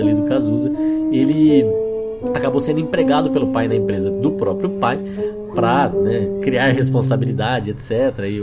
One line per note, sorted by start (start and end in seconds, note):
0.00 0.73 D4
0.73 1.46 D#4
1.46 2.21 A3
2.22 2.96 B3
2.96 3.67 C4
3.67 5.15 G3
5.15 5.53 G#3
5.53 5.90 F3
5.91 6.65 G3
6.65 7.39 C3